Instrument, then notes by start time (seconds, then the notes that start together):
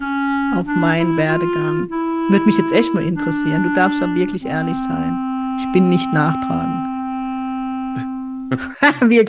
clarinet
0.00 C#4
0.64 D4
0.95 E4
1.25 F4
1.88 E4
3.12 D4
4.39 C4